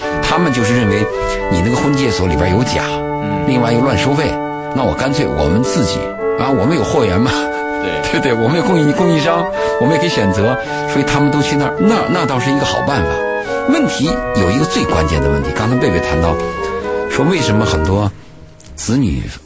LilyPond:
<<
  \new Staff \with { instrumentName = "trumpet" } { \time 4/4 \tempo 4 = 107 d''2 e''2 | fis''1~ | fis''2 e''2~ | e''4 fis''2. |
ais''4 a''4. g''8 fis''4~ | fis''4 e''4 a''4 gis''4 | fis''4 dis''4 cis''4 b'8 cis''8 | dis''4 cis''4 b'4 ais'4 | }
  \new Staff \with { instrumentName = "horn" } { \time 4/4 a'4 b'2 a'4~ | a'1~ | a'4 b'2 a'4~ | a'2. b'8. d''16~ |
d''2 cis''4 a'4~ | a'2 cis''4 b'4 | cis''4 b'4 ais'4 gis'8 fis'8~ | fis'4 gis'8 ais'8 dis'8 f'8 g'4 | }
  \new Staff \with { instrumentName = "trombone" } { \time 4/4 fis'2 e'8 d'8 cis'4 | d'1~ | d'2. cis'4~ | cis'4 d'2. |
g'8 fis'8 e'8 d'8 e'4 d'4~ | d'4 cis'4 fis'4 e'8 dis'8 | cis'4 fis'4. e'8 dis'8 cis'8 | b4. ais8 b8 cis'8 dis'4 | }
  \new Staff \with { instrumentName = "tuba" } { \time 4/4 d'8 cis'8 b8 a8 g4 a4 | d2. d'4~ | d'8 cis'8 b8 a8 g4 a4~ | a4 d'4 cis'4 b8 a8 |
g4 a2 d4~ | d4 a4 fis4 gis4 | ais4 b4 fis4 gis8 ais8 | b4 f8 g8 gis4 dis4 | }
>>